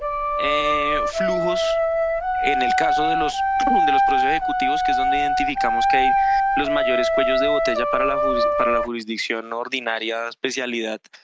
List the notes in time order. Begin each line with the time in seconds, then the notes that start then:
0.00 D5
1.12 E5
2.20 F#5
3.31 G5
4.39 F#5
5.54 G5
6.64 E5
7.74 D5